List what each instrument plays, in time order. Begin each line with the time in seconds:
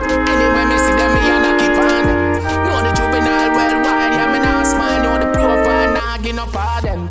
0.00 bassoon C4, clarinet D#4, oboe G#4, flute C5
1.19 bassoon D4, clarinet F4, flute A#4
2.40 clarinet D#4, bassoon D#4, oboe G4
4.22 bassoon C#4
4.82 bassoon C4, flute D#5
5.40 oboe A4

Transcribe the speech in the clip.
Anyway, me see them, me and I keep on them. Know the juvenile well wide, yeah, me nah smile. Know the profile, nah give no pardon.